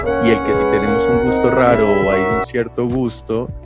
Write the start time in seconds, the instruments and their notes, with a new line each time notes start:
0.00 tuba A#3, trombone C#4, horn C#5, trumpet F#5
0.43 tuba G#3, horn B4
0.84 tuba A#3, horn A#4
1.25 tuba C4, trombone D#4
1.65 tuba C#4, trombone E4, horn G#4, trumpet E5
2.05 trombone F#4, horn A#4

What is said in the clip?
y el que si tenemos un gusto raro o hay un cierto gusto